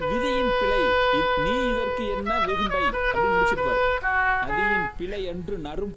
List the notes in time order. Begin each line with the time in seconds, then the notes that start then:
0.00 B4
2.25 E5
2.47 D#5
2.69 C#5
2.93 B4
3.14 A#4
3.56 B4
4.01 F#4
4.48 G#4